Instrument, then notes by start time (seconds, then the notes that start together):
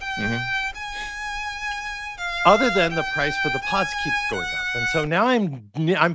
violin
0.00 G5
0.74 G#5
2.17 F5
2.90 G5
3.61 G#5
4.33 F#5